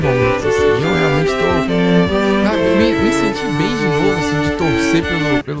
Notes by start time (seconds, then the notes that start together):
0.00 B3 D4 G4 B4
0.21 C4
0.40 D4 F#4 A4
0.81 B3 G4 F5
1.25 C4 E5
1.66 F3 A4 D5
2.08 G3 B3 G4
2.50 A3 E4 A4 C5
2.92 C#3 E5
3.33 D3 D4 F#5
4.18 D4
4.58 C#4 E4 G5
5.00 D4 F#5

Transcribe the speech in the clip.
momentos, assim. Eu realmente tô ah, me, me senti bem de novo, assim, de torcer pelo, pelo